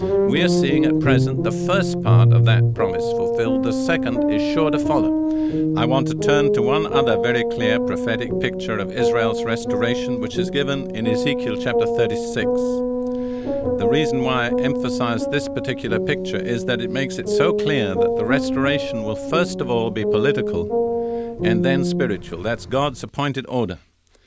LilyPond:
\new Staff \with { instrumentName = "tuba" } { \time 4/4 \tempo 4 = 87 g8 f8 dis8 c8 f4 ais,4 | ais4 c'4 d'4 dis'4 | dis4 gis4 ais4 b4 | fis4 ais4 b4 fis4 |
b4 ais4 b4. cis'16 b16 | ais4 b4 cis'4 fis4~ | fis4 gis4 ais8 c'8 cis'4 | fis4 gis4 ais4 f4 | }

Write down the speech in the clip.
We are seeing at present the first part of that promise fulfilled, the second is sure to follow. I want to turn to one other very clear prophetic picture of Israel's restoration, which is given in Ezekiel chapter 36. The reason why I emphasize this particular picture is that it makes it so clear that the restoration will first of all be political and then spiritual. That's God's appointed order.